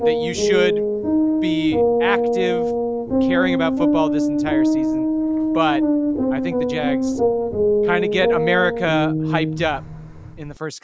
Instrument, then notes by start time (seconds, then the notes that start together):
tuba
0.00 A#3
0.36 G#3
1.03 D#4
1.71 A#3
3.09 C4
3.77 D4
4.47 D#4
5.81 D4
6.17 C4
6.50 B3
6.82 C4
7.17 A#3
7.52 G#3
8.20 A#3
8.86 D#3